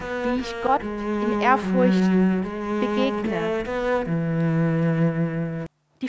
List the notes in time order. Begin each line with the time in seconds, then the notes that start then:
0.00 B3
0.39 A#3
0.82 G#3
1.62 F#3
2.43 G#3
3.26 A3
3.65 B3
4.05 E3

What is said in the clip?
wie ich Gott in Ehrfurcht begegne. Die